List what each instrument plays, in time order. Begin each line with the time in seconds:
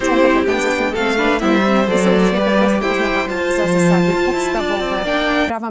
0.00 cello C4, viola E4, violin G4 C5
0.46 cello B3, viola D4, violin G5
0.92 cello A3, viola C4, violin A4 F5
1.17 viola D4, violin B4
1.39 cello G3, viola E4, violin C5 E5
1.63 viola C4
1.86 cello F#3, viola A4, violin D5
2.34 cello G3, viola G4, violin B4
2.81 cello E4, violin C5 G5
3.27 viola F4, cello F4, violin A5
3.63 cello F3
4.13 cello F4
4.33 cello E4
4.57 cello D4, violin D5
4.79 cello C4
5.02 cello A#3, viola D4, violin G5